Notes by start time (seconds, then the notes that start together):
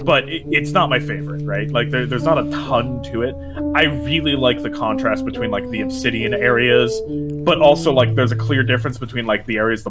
0.00 C#3
0.43 D3
2.19 D4
2.66 C#4
3.56 D4
4.87 C4
5.34 B3
5.76 C4
6.18 G#3
6.68 A3
7.06 D3
7.54 E3
7.97 A2